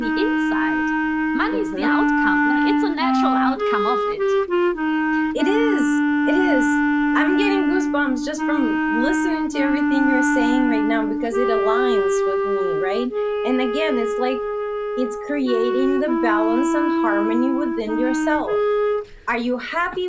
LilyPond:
\new Staff \with { instrumentName = "clarinet" } { \time 4/4 \tempo 4 = 101 dis'2. d'4~ | d'4 c'4 gis'4 g'8 f'8 | dis'4 d'2.~ | d'2 dis'2 |
d'2. g'4~ | g'2 gis'2~ | gis'2 fis'4 e'4~ | e'2 dis'4 gis'4 | }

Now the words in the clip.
the inside, money mm-hmm. is the mm-hmm. outcome. Like it's a natural outcome of it. It is. It is. I'm getting goosebumps just from listening to everything you're saying right now because it aligns with me, right? And again, it's like it's creating the balance and harmony within yourself. Are you happy